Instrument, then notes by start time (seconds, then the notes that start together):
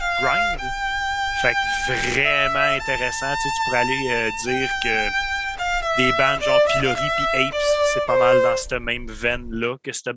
violin
0.00 F5
0.58 G5
2.23 E5
2.79 A5
4.45 G5
5.58 F5
5.82 E5
6.40 D5
6.66 E5
6.84 F5
6.95 E5
7.52 D5
8.07 C5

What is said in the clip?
grind. Fait que vraiment intéressant. Tu, sais, tu pourrais aller euh, dire que des bandes genre Pillory puis Apes, c'est pas mal dans cette même veine-là que cette